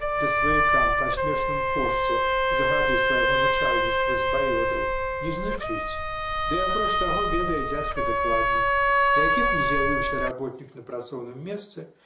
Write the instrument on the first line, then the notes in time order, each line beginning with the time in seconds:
oboe
0.00 D5
1.16 C5
5.59 D#5
7.95 C#5